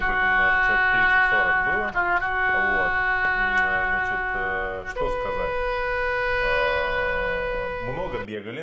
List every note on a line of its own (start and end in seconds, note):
0.00 1.91 F#4
1.94 2.19 F4
2.19 4.95 F#4
4.95 8.25 B4